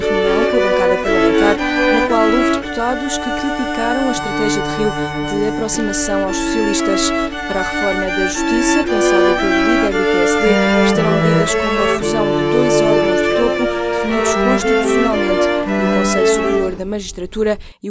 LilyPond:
<<
  \new Staff \with { instrumentName = "violin" } { \time 4/4 \tempo 4 = 115 d''2 e''8 fis''8 g''4 | e''4 fis''2.~ | fis''1 | a''4 e''4 fis''4. g''8 |
a''4 g''2 f''4~ | f''4 e''2 d''4~ | d''2. e''4 | f''8 e''8 d''4 e''2 | }
  \new Staff \with { instrumentName = "violin" } { \time 4/4 a'4 b'4 a'4 b'4 | a'1~ | a'1~ | a'1~ |
a'4 d''4 e''4 d''4~ | d''2 cis''4 a'4~ | a'2 ais'2 | a'8 g'8 f'4 b'4 a'8 g'8 | }
  \new Staff \with { instrumentName = "viola" } { \time 4/4 fis'2 e'4 d'4 | e'4 d'2.~ | d'1 | e'2 d'2 |
e'4 f'4 e'4 a'4 | ais'8 a'8 g'8 ais'8 a'8 g'8 f'4~ | f'2. g'4 | c'4 d'2 cis'4 | }
  \new Staff \with { instrumentName = "cello" } { \time 4/4 d'8 cis'8 b4 cis'4 b4 | cis'4 d'2. | d2. d'4 | cis'2 d'2 |
cis'4 b4 cis'4 d'4 | g4 e4 a4 d4~ | d4 d'8 c'8 ais4 a8 g8 | a4 ais4 g4 a4 | }
>>